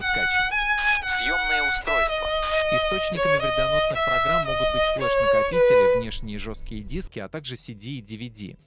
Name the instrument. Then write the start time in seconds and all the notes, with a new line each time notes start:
violin
0.00 F#5
0.50 G#5
1.02 F#5
1.86 E5
2.08 D#5
3.16 C#5
3.39 D#5
3.94 E5
4.45 D#5
5.00 C#5
5.51 B4